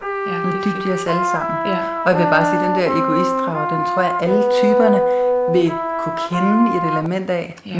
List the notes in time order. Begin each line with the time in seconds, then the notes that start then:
0.01 G4
1.07 F4
1.39 E4
2.13 D4
2.86 C4
3.53 F4
4.24 B3
5.65 E4
6.32 F4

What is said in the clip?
ja det Noget er dybt fedt. i os alle sammen. Ja. Og jeg vil bare sige, den der egoistdrag, den tror jeg, alle typerne vil kunne kende i et element af, Ja.